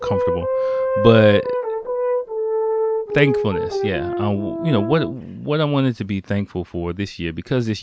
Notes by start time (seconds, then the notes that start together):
0.00 B4
0.40 C5
1.43 B4
1.63 A4
1.85 B4
2.27 A4
3.07 G#4
3.50 A4
3.70 G4
3.91 F4
4.33 E4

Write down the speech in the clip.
comfortable. But thankfulness, yeah. Um, you know what what I wanted to be thankful for this year because this